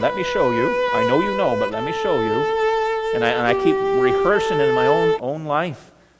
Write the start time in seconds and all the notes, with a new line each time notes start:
0.00 B4
1.71 A4
3.45 G4
4.32 A4